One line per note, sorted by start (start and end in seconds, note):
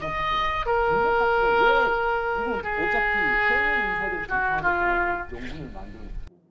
0.00 0.66 D#5
0.66 2.63 A#4
2.63 4.28 G#4
4.28 4.61 F#4
4.61 5.27 F4